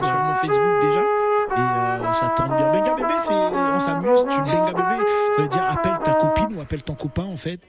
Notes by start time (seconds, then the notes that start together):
0.00 F#4
0.48 G#4
1.50 F#4
2.02 E4
2.49 D#4
3.01 E4
3.26 D#4
3.52 C#4
4.02 B3
4.24 C#4
4.47 D#4
4.77 F#4
4.97 G#4
5.51 F#4
5.75 E4
6.00 D#4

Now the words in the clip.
sur mon Facebook déjà et euh, ça tourne bien. Benga bébé, c'est on s'amuse. Tu benga bébé, ça veut dire appelle ta copine ou appelle ton copain en fait.